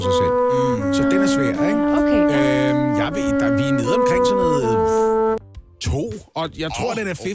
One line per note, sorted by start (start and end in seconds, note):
0.00 0.77 B3
0.77 1.53 C#4
1.55 3.09 D4
3.09 3.83 C#4
3.83 4.60 B3
4.60 5.37 A3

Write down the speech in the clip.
sig selv. Mm. Så den er svær, ikke? ja, okay, ja. Øhm, jeg ved, der, vi er nede omkring sådan noget... To, og jeg tror, Åh, den er okay.